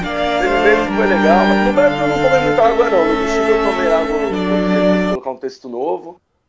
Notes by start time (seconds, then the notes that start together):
0.00 A#3 D4 D5 F5
0.43 A3 C5
0.87 G3 A#4 G5
1.73 D3 A4 F5
2.61 A3 C#4 E5
4.29 F#3 D4 D5